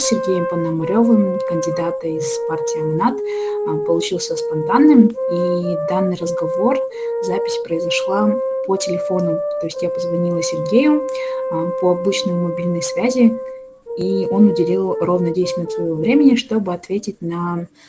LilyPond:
\new Staff \with { instrumentName = "horn" } { \time 4/4 \tempo 4 = 117 c''4. b'8 c''2 | ais'2 gis'2 | ais'2 c''4 d''4 | c''4. ais'4. c''4~ |
c''4 d''2 c''4~ | c''1~ | c''2. ais'4~ | ais'4 a'8 ais'8 c''8 a'8 ais'4 | }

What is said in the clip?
Сергеем Пономаревым, кандидата из партии Аманат, а, получился спонтанным, и данный разговор, запись произошла по телефону. То есть я позвонила Сергею а, по обычной мобильной связи, и он уделил ровно 10 минут своего времени, чтобы ответить на,